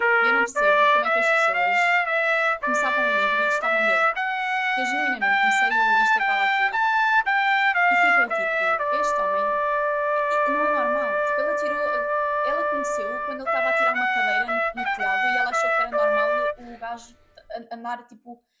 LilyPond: \new Staff \with { instrumentName = "trumpet" } { \time 4/4 \tempo 4 = 116 ais'4 d''4 e''4 f''4 | e''4 d''2 e''4 | fis''2 g''4 a''4 | g''4 a''4 g''4 f''4 |
e''4 d''2.~ | d''1~ | d''2 e''4 fis''4 | e''8 fis''16 g''16 fis''4 e''8. d''4~ d''16 | }